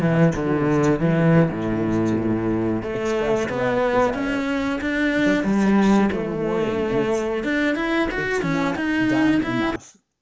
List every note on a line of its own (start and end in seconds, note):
0.00 0.33 E3
0.35 0.99 D3
0.99 1.49 E3
1.51 2.82 A2
2.82 3.48 A3
3.48 4.14 B3
4.14 4.80 C#4
4.81 5.43 D4
5.43 6.09 G3
6.11 7.43 A3
7.43 7.75 D4
7.75 8.08 E4
8.11 8.42 F#4
8.42 8.75 C#4
8.75 9.41 D#4
9.42 9.75 E4